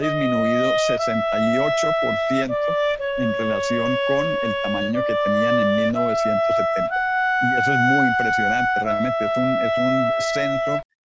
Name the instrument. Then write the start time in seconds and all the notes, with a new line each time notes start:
clarinet
0.00 D#5
0.98 E5
2.48 D5
2.98 C#5
4.93 D5
5.93 E5
6.89 F#5
8.84 E5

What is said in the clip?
disminuido 68% en relación con el tamaño que tenían en 1970. Y eso es muy impresionante, realmente es un, es un descenso